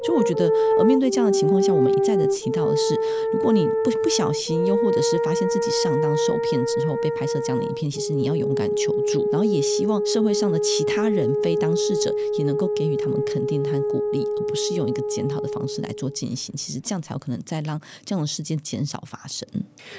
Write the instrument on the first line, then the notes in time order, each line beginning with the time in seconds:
horn
0.00 A#4
0.33 A4
1.03 G4
2.40 A4
4.46 A#4
7.93 G#4